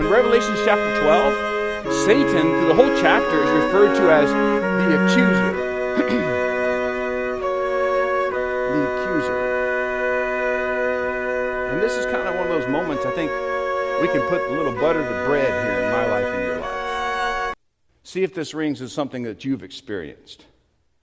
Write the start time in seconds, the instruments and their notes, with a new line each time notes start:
0.00 cello G#3, clarinet G#4, trumpet C5, violin D#5
1.84 cello C#3, clarinet E4, trumpet G#4, violin C#5
2.78 cello C#4
3.24 cello B3, clarinet D#4
3.68 cello A#3, clarinet C#4, trumpet F#4
4.15 cello G#3, trumpet G#4
4.61 cello F#3, clarinet F#4, trumpet A#4
5.52 cello B3, trumpet B4, violin D#5
7.38 cello A#3, violin C#5, trumpet C#5
8.31 cello B3, trumpet B4, violin D#5
12.91 cello A#3, violin C#5, trumpet C#5
14.75 cello B3, trumpet B4, violin D#5
16.60 cello A#3, trumpet C#5, violin F#5